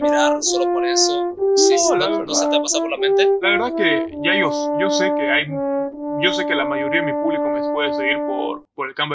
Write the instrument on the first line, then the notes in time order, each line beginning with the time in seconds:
horn
0.00 D4
0.45 F4
1.37 G4
1.84 F4
2.04 E4
2.30 D4
2.70 E4
2.97 G4
3.41 F4
3.64 E4
4.10 D4
5.45 C#4
5.92 D4